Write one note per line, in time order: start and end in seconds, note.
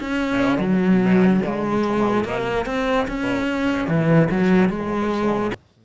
0.00 0.58 C#4
0.58 1.40 F#3
1.45 2.24 G#3
2.24 2.65 A#3
2.65 3.06 C4
3.07 3.87 C#4
3.87 4.28 E3
4.30 4.69 F#3
4.69 5.51 G#3